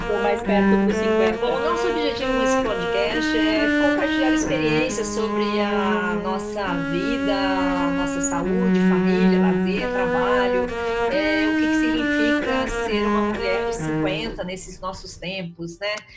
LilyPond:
\new Staff \with { instrumentName = "cello" } { \time 4/4 \tempo 4 = 135 ais4 g4 a4 ais4~ | ais4 c'4 ais4 dis'4 | d'4 dis'4 dis4 gis4~ | gis2. cis'4~ |
cis'2. fis4~ | fis2 b2 | ais4 dis'2 d'4 | c'8 ais8 gis4 ais4 dis4 | }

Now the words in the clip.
Estou mais perto perto dos 50. Bom, o nosso objetivo com esse podcast é compartilhar experiências sobre a nossa vida, a nossa saúde, família, lazer, trabalho, é, o que, que significa ser uma mulher de 50 nesses nossos tempos, né?